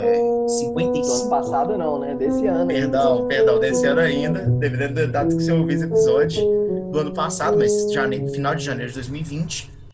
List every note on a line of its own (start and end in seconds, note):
0.00 0.74 A#3
0.74 2.23 B3
2.25 2.99 C4
3.00 3.34 B3
3.34 3.69 A3
3.69 4.43 B3
4.45 5.19 B2
5.20 5.90 E3
5.90 6.27 A3
6.35 6.67 G#3
6.67 7.41 F#3
7.43 8.16 G#3
8.16 8.90 C#3